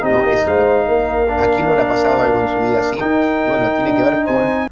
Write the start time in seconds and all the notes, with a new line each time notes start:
0.00 C4 D#4 G4 D#5
0.23 A#3
0.45 G#3 C5 F5
0.87 A#3 A#4
1.28 D4
2.99 D#4 G5
3.85 D4
4.24 C4 C5 G#5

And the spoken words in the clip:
¿no? Es ¿A quién no le ha pasado algo en su vida así? Y bueno, tiene que ver con